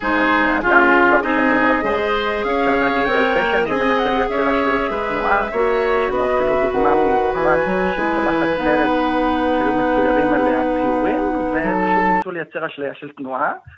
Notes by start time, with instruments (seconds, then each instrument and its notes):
0.00 bassoon G#3, clarinet D#4, oboe G#4, flute C5
0.60 bassoon C#4, clarinet F4, oboe F4, flute G#4
1.21 bassoon C4, clarinet D#4, oboe G#4, flute D#5
1.83 bassoon G#3, clarinet G#4, oboe C5
2.43 bassoon C#4, oboe C#5, flute F5
3.04 bassoon C4, clarinet A#4, flute G5
3.37 bassoon A#3
3.64 bassoon C4, clarinet G#4, oboe D#5, flute G#5
3.97 flute F#5
4.28 bassoon C#4, oboe C#5, flute E5
4.90 bassoon G#3, oboe B4
5.51 bassoon A#3, clarinet F#4, oboe C#5
6.09 bassoon B3, oboe B4, flute D#5
6.40 flute E5
6.72 bassoon D#3, flute F#5
7.34 bassoon E3, flute G#5
7.65 bassoon F#3
7.95 bassoon G#3, clarinet E4
8.29 bassoon E3
8.55 bassoon B3, clarinet D#4, flute F#5
11.63 bassoon F#3, oboe A4, flute A5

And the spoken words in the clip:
אז אדם כבר שנים רבות, אפשר להגיד אלפי שנים, מנסה לייצר אשליות של תנועה. יש לנו אפילו דוגמה מפרס של צלחת חרס שהיו מצוירים עליה ציורים, ופשוט ניסו לייצר אשליה של תנועה.